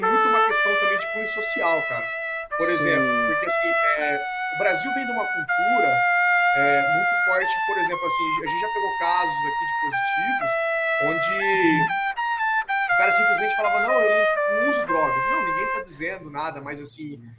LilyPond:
\new Staff \with { instrumentName = "trumpet" } { \time 4/4 \tempo 4 = 121 a'4 d''4 e''2~ | e''4 d''2 e''4 | fis''2. f''4~ | f''2. a''4 |
c'''4 ais''2. | g''4 e''2 a''4 | g''8 ais''8 a''8 g''8 f''4 g''8 f''8 | dis''4 d''4 c''2 | }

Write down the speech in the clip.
muito uma questão também de cunho social, cara. Por Sim. exemplo, porque assim, é, o Brasil vem de uma cultura é, muito forte. Por exemplo, assim, a gente já pegou casos aqui de positivos onde o cara simplesmente falava: Não, eu não, não uso drogas. Não, ninguém está dizendo nada, mas assim,